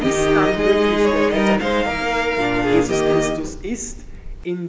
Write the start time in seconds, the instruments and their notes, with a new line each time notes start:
0.00 cello D#3, viola D#4, violin G4 D#5
0.54 cello G#3, violin G#4
1.04 violin C#5
1.30 cello G3, violin A#4 D#5
1.59 cello G#3, violin C5 F5
1.85 cello A#3, violin A#4
2.37 cello A#2, viola D4
2.62 violin G#4
2.87 cello D#3, viola A#3, violin G4 D#5